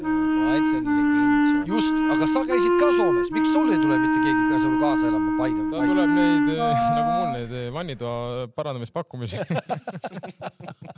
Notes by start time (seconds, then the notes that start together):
0.00 D#4
0.82 D4
1.66 D#4
2.47 F4
3.28 D#4
5.75 D4
6.55 A#3